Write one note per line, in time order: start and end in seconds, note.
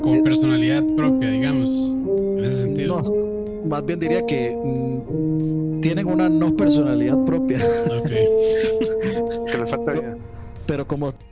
0.00 1.01 D#4
1.01 2.02 C4
2.03 3.02 G3
3.02 4.04 G#3
4.04 5.05 A#3
5.09 6.05 D#3
6.05 6.55 D#4
6.59 7.07 D4
7.07 7.58 C4
7.59 8.10 A#3
8.12 9.13 A3
9.13 10.15 A#3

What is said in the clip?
con eh, personalidad propia, digamos. En ese sentido. No, más bien diría que. Mm, tienen una no personalidad propia. que les falta vida. Pero como,